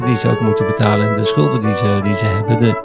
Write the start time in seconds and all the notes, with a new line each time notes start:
0.00 F#3 F#4 A4 C#5
0.20 G#3
0.42 A3 E4
0.58 D5
0.79 G#3 B4 E5
1.18 A3 A4 C#5
1.62 B3 F#4 B4 D5
2.01 C#4 E4 A4 E5
2.42 D4 F#5
2.62 C#4 E4 E5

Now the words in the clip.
die ze ook moeten betalen en de schulden die ze, die ze hebben, de,